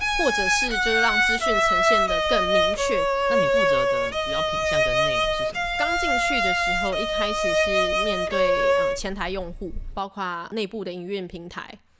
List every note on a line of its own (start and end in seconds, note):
0.00 0.69 G#5
0.71 1.39 F#5
1.40 2.07 E5
2.07 2.76 D#5
2.76 4.12 C#5
4.12 5.50 D#5
5.54 6.92 F5
6.92 8.29 D#5
8.30 8.99 C#5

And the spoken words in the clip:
或者是就是让资讯呈现的更明确。那你负责的主要品项跟内容是什么？刚进去的时候，一开始是面对呃前台用户，包括内部的营运平台。